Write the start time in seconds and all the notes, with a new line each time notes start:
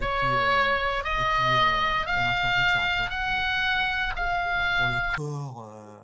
0.00 C#5
1.03 D#5
2.06 F5
3.09 F#5
4.16 F5